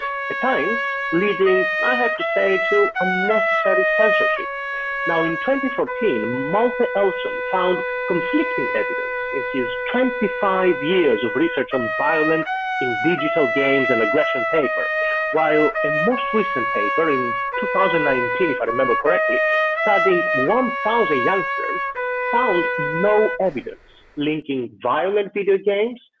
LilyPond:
\new Staff \with { instrumentName = "trumpet" } { \time 4/4 \tempo 4 = 82 cis''2 dis''4 e''4 | fis''8 e''8 dis''4 cis''2 | b'1~ | b'1 |
dis''4 fis''4 e''2 | dis''4 e''8 dis''8 cis''2 | b'4. cis''8 dis''4 e''8 dis''8 | cis''2 b'2 | }